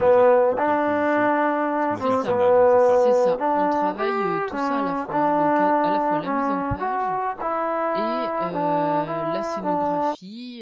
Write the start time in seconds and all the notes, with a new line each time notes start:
0.00 B3
0.58 D4
1.99 C4
2.25 B3
3.38 D4
3.98 G4
4.51 C#4
5.12 D4
6.23 C#4
6.79 F#4
7.41 E4
8.52 D4
9.06 E4
9.63 D4